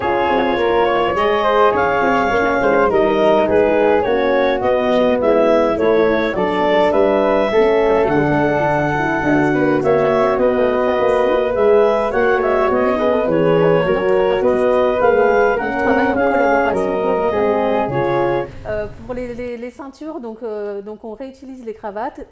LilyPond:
<<
  \new Staff \with { instrumentName = "clarinet" } { \time 4/4 \tempo 4 = 104 cis''2 dis''4 f''4~ | f''4 dis''4 b'4 cis''4 | dis''4 e''4 cis''4 d''4 | e''2 fis''2~ |
fis''4 e''4 dis''2 | e''4 fis''8 e''8 dis''4 cis''4~ | cis''4 dis''4 f''4 fis''4 | f''4 dis''2 cis''4 | }
  \new Staff \with { instrumentName = "flute" } { \time 4/4 gis'4 ais'8 cis''4 c''8 cis''4~ | cis''8 c''8 ais'4 gis'4 fis'4~ | fis'4 e'2 a'4 | b'4 a'2.~ |
a'8 b'8 cis''4 b'2~ | b'4 cis''4. b'4. | ais'4 b'2 ais'4 | gis'4 ais'4 gis'2 | }
  \new Staff \with { instrumentName = "horn" } { \time 4/4 f'2 gis'2 | cis'4 dis'2 cis'4 | b2 a4 d'4~ | d'4 cis'4 d'4. e'8 |
fis'1 | gis'4 fis'4. gis'16 a'16 gis'4 | fis'2 gis'4 cis'4~ | cis'4. c'16 ais16 c'4 f'4 | }
  \new Staff \with { instrumentName = "tuba" } { \time 4/4 cis'8 c'8 ais4 gis4 cis'8 c'8 | ais8 gis8 g4 gis4 ais4 | b4 gis4 a4 fis4 | g4 a4 d2 |
d'4 ais4 b4 ais4 | gis4 ais4 b4 e4 | fis4 b4 ais8 gis8 ais8 c'8 | cis'4 fis4 gis4 cis4 | }
>>